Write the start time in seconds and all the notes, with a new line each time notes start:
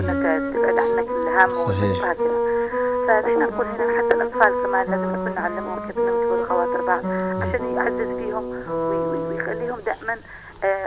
0.00 C#4
0.53 A#3
1.05 B3
2.16 A#3
2.69 B3
3.23 A#3
3.49 G#3
3.76 A#3
4.31 B3
4.86 F#3
5.37 G#3
5.95 A#3
6.46 B3
7.02 F#3
7.56 B2
8.65 E3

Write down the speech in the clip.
ت- تبعد عنك الهم صحيح. كذا فنحن نقول هنا حتى الأطفال كمان لازم نكون نعلمهم كيف انهم يكبروا خواطر بعض عشان يعزز فيهم ويخليهم دائما آه،